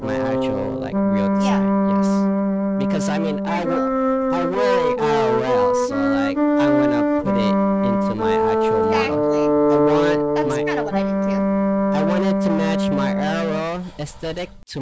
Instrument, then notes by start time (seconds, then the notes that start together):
bassoon
0.00 C3
0.90 G3
3.62 C4
4.53 B3
4.96 A3
5.44 B3
5.88 C#4
6.33 D4
7.24 G3
8.17 A3
9.05 D3
10.90 G3